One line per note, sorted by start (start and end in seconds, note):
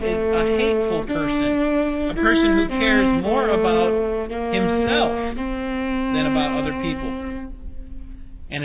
0.00 1.07 A3
1.08 2.15 D4
2.16 2.69 E4
2.69 3.22 C4
3.24 4.30 A3
4.30 5.36 A#3
5.36 7.50 C4